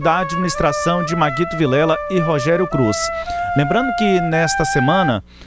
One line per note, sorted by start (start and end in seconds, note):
0.00 0.54 C#5
0.54 1.07 D5
1.07 1.61 E5
1.62 2.70 D5
2.70 3.24 E5
3.24 4.30 F5
4.30 5.12 G5